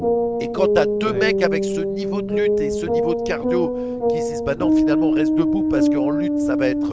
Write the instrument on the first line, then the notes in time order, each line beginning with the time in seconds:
tuba
0.00 A#3
0.54 G#3
1.13 G3
2.28 G#3
2.86 A#3
3.42 B3
4.00 A#3
4.59 D#4
5.74 D4